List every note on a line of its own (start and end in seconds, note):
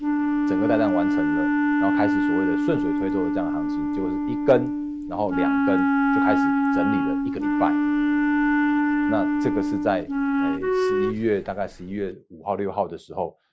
0.00 5.26 D4
5.26 7.37 C#4
7.37 10.02 D4
10.07 10.59 C#4
10.59 11.12 F#4